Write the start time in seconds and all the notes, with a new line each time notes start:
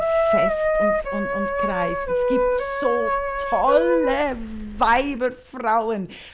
0.00 E5
0.48 D#5
1.04 C#5
2.07 B4
2.58 C#5
3.65 B4